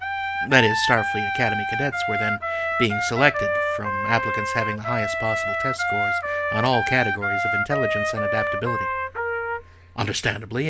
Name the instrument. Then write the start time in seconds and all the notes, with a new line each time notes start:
trumpet
0.00 G5
0.50 A5
0.96 G5
1.92 F5
2.40 E5
2.89 F5
3.14 E5
3.33 D5
3.84 C5
4.83 E5
5.78 F5
6.22 D5
6.72 G5
7.21 F5
7.70 D#5
8.16 D5
8.64 C5
9.15 A#4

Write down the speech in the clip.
That is, Starfleet Academy cadets were then being selected from applicants having the highest possible test scores on all categories of intelligence and adaptability. Understandably,